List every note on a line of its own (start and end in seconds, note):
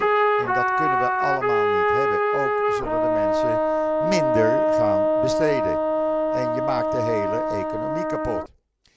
0.00 0.45 G#4
0.46 1.41 F#4
1.41 2.82 G#4
2.84 8.46 D#4